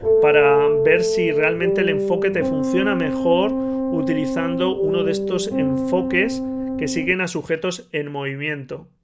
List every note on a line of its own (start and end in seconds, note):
0.02 1.58 A3
1.58 2.36 G3
2.38 4.74 C4
4.74 5.50 G3
5.50 7.08 C4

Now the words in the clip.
para ver si realmente el enfoque te funciona mejor utilizando uno de estos enfoques que siguen a sujetos en movimiento.